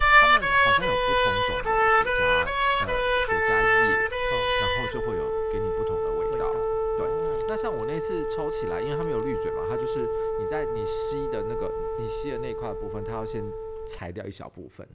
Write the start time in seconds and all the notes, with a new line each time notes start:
0.00 D5
0.41 C#5
0.80 B4
1.64 A4
2.05 B4
2.45 C#5
2.87 B4
3.27 A4
4.11 B4
4.92 A4